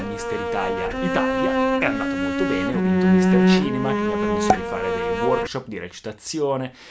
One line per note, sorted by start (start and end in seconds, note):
0.00 0.91 A#3
0.91 1.82 C4
1.82 2.73 C#4
2.73 3.62 F#3
3.62 4.53 G#3
4.55 5.46 A#3